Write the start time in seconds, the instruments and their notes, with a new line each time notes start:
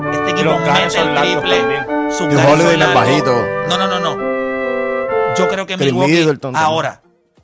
0.00 tuba D4, trombone F#4, horn A4, trumpet D5
0.47 tuba C#4, trombone E4, trumpet E5
0.94 tuba B3, trombone D4, trumpet F#5
1.40 tuba A3, trombone C#4, trumpet G5
1.86 trombone D4, tuba D4, trumpet F#5
2.33 tuba D3
2.79 tuba G3, horn B4, trumpet D5
3.22 trombone G4
4.17 tuba C4, horn C5, trumpet E5
4.62 tuba B3
5.07 tuba A3, trombone A4, trumpet F5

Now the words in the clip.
Este Y equipo los gares mete son el largos triple. también. Sus son largos. No, no, no, no. Yo creo que Chris Milwaukee Middleton ahora